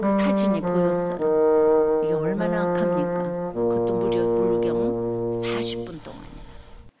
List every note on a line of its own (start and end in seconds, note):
0.00 0.59 G3
0.61 1.18 F3
1.18 2.35 D#3
2.36 3.52 F3
3.52 5.88 A#2